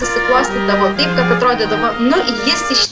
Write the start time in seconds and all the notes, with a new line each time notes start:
0.00 A#3 F4 A#4 D5
0.26 G#3
0.48 G3 G4 D#5
0.94 F3 G#4 C5 F5
1.15 D5
1.42 D#3 A#4 D#5 G5
1.90 A#3 F5
2.36 D5
2.63 G#4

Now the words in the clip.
susiklostydavo taip, kad atrodydavo, nu, jis iš